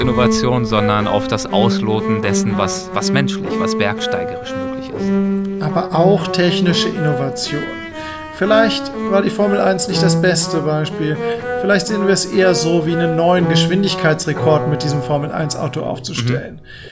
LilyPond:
\new Staff \with { instrumentName = "double bass" } { \time 4/4 \tempo 4 = 121 a4. b8 c'4 g4 | a8 g8 fis4 g4 a4 | b4 c'4 g4. fis8 | e8 fis8 g8 a8 b4 e'4 |
dis'4 cis'4 a4 b4 | e4 fis4 gis8 ais8 b4 | fis4 ais4 b4 e4 | fis4 b,2. | }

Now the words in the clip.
Innovation, sondern auf das Ausloten dessen, was, was menschlich, was bergsteigerisch möglich ist. Aber auch technische Innovation. Vielleicht war die Formel 1 nicht das beste Beispiel. Vielleicht sehen wir es eher so, wie einen neuen Geschwindigkeitsrekord mit diesem Formel 1 Auto aufzustellen. Mhm.